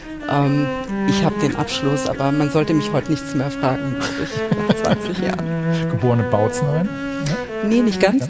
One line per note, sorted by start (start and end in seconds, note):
0.02 0.20 D#4
0.20 0.42 D4
0.44 0.87 C4
0.87 1.28 G3
1.28 1.50 G#3
1.51 1.70 A#3
1.70 2.13 C4
2.15 2.58 C#4
2.58 3.01 G#3
3.02 4.30 C#4
4.30 4.49 A3
4.49 4.71 G#3
4.71 4.92 A3
4.93 5.14 G#3
5.16 5.36 F#3
5.36 6.00 E3
6.00 6.85 B3
6.85 7.28 C#4
7.29 7.48 B3
7.48 7.69 A3
7.74 7.91 G#3
7.91 8.12 F#3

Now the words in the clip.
Ähm, ich habe den Abschluss, aber man sollte mich heute nichts mehr fragen, glaube ich, nach 20 Jahren. Geborene Bautznerin? Ne? Nee, nicht ganz, ja.